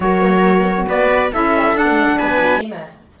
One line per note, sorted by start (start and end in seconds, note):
0.00 0.85 F#3
0.00 1.30 F#4
0.00 0.88 A#4
0.00 0.88 C#5
0.87 1.31 B3
0.87 1.32 B4
0.87 1.33 D5
1.32 1.74 C#4
1.32 1.76 E4
1.32 2.18 A4
1.32 1.77 E5
1.74 2.18 D4
1.74 2.61 D4
1.74 2.18 F#5
2.18 2.61 B3
2.18 2.61 B4
2.18 2.61 G#5